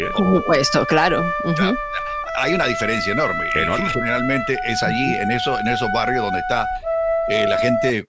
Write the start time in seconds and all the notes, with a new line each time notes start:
0.00 D5
2.25 E5
4.52 F#5
6.82 E5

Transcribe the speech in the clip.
es. Por supuesto, claro. Hay una diferencia enorme. Y Enorme. generalmente es allí, en, eso, en esos barrios donde está eh, la gente